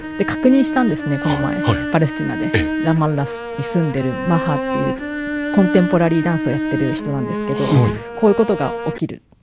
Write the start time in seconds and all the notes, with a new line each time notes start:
0.00 D#4
0.97 D4
1.98 D#4
2.96 A#3
3.97 C4
4.98 D4
5.99 D#4
6.98 G#3
7.95 A#3